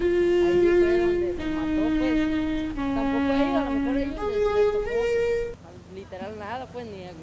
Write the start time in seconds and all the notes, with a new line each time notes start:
0.00 F4
1.38 D#4
2.75 C#4
4.17 G#4
4.85 A#4